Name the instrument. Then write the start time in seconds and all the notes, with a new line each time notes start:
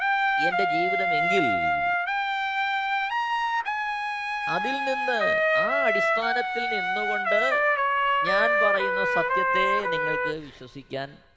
trumpet
0.00 G5
0.51 F5
2.06 G5
3.10 A#5
3.65 G#5
5.20 D#5
5.68 E5
6.21 F#5
7.25 E5
7.50 D5
7.76 C#5
8.26 D5
8.78 B4
9.29 C5
9.83 B4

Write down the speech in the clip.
എന്റെ ജീവിതമെങ്കിൽ. അതിൽ നിന്ന് ആ അടിസ്ഥാനത്തിൽ നിന്നുകൊണ്ട് ഞാൻ പറയുന്ന സത്യത്തെ നിങ്ങൾക്ക് വിശ്വസിക്കാൻ